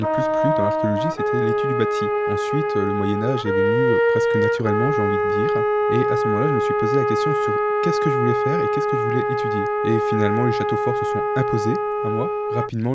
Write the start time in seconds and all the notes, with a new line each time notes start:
0.02 D#4
1.16 G#4
3.44 A#4
4.64 G#4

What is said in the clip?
le plus plu dans l'archéologie, c'était l'étude du bâti. Ensuite, euh, le Moyen Âge est venu euh, presque naturellement, j'ai envie de dire. Et à ce moment-là, je me suis posé la question sur qu'est-ce que je voulais faire et qu'est-ce que je voulais étudier. Et finalement, les châteaux forts se sont imposés à moi. Rapidement,